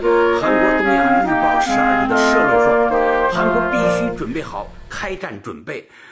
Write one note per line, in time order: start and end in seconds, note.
0.00 0.42 A#3
0.00 0.41 F4
0.00 0.41 A#4
0.00 0.40 C#5
0.40 0.81 C4
0.40 0.82 D#4
0.40 1.24 G#4
0.40 0.81 D#5
0.81 1.22 C#4
0.81 1.01 C#4
0.81 1.26 F5
1.01 1.22 C4
1.22 1.64 A#3
1.22 1.64 D#4
1.22 1.67 G4
1.22 1.65 G5
1.64 2.08 G#3
1.64 2.47 C4
1.64 2.09 G#4
1.64 2.07 F5
2.08 2.49 A3
2.08 2.91 F4
2.08 2.48 D#5
2.48 3.31 A#3
2.48 2.89 A#3
2.48 2.89 D5
2.89 3.30 D#3
2.89 3.33 G4
2.89 3.70 C5
3.31 3.72 F3
3.31 3.72 A3
3.31 4.16 F4
3.70 4.14 F3
3.70 4.12 D5
3.77 4.18 A#2